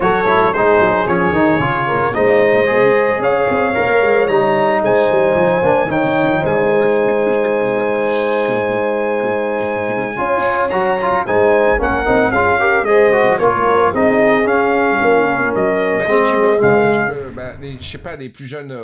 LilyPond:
<<
  \new Staff \with { instrumentName = "trumpet" } { \time 4/4 \tempo 4 = 112 cis''4 c''4 cis''2 | dis''2 f''2 | ais''4 gis''2 g''4 | gis''1~ |
gis''1 | ais''4 gis''4 fis''4 f''4 | dis''4 cis''4 dis''4 f''4~ | f''4 dis''2 f''4 | }
  \new Staff \with { instrumentName = "horn" } { \time 4/4 a'4 gis'2~ gis'8 ais'8 | c''2 cis''2~ | cis''4 c''2 cis''4 | c''1~ |
c''2. cis''4~ | cis''4 c''4 ais'4 gis'8 ais'8 | c''4 ais'4 gis'2 | ais'2 gis'2 | }
  \new Staff \with { instrumentName = "trombone" } { \time 4/4 fis'8 e'8 dis'4 cis'8 dis'8 f'4 | dis'4 gis'2 ais'4 | dis'2~ dis'8 d'8 dis'4~ | dis'1~ |
dis'2. f'4 | fis'8 f'8 dis'4 cis'8 dis'8 f'8 g'8 | gis'8 fis'8 f'4 dis'4 cis'4~ | cis'2 c'4 gis4 | }
  \new Staff \with { instrumentName = "tuba" } { \time 4/4 fis4 gis8 fis8 f8 dis8 cis4 | gis2 cis'8 c'8 ais8 gis8 | g4 gis8 g8 f8 ais8 dis4 | gis1~ |
gis2. cis'4 | fis4 gis4 ais8 c'8 cis'4 | gis4 ais4 c'4 cis'4 | ais4 fis4 gis4 cis4 | }
>>